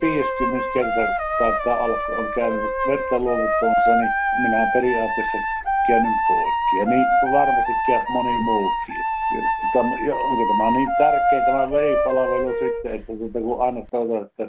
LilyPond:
\new Staff \with { instrumentName = "flute" } { \time 4/4 \tempo 4 = 149 c''2 f''4 dis''4 | d''2 c''2 | dis''4 f''4 g''2 | a''2 g''4 a''4 |
ais''4 f''4 g''4 a''4 | ais''2 a''2~ | a''4 ais''2 f''4~ | f''4 d''4 c''4 ais'4 | }